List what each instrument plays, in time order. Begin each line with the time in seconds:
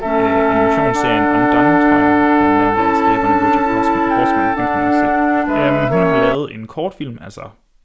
0.00 bassoon A3, clarinet C#4, oboe A4, flute E5
0.92 bassoon D4, clarinet D4, flute F#5
2.72 bassoon C#4, clarinet E4, flute A5
3.21 clarinet D4
3.64 clarinet E4
4.09 flute G5
4.54 clarinet D4, bassoon D4, flute F#5
5.46 bassoon G#3, oboe B4, flute E5
5.88 bassoon A#3, clarinet C#4, oboe C#5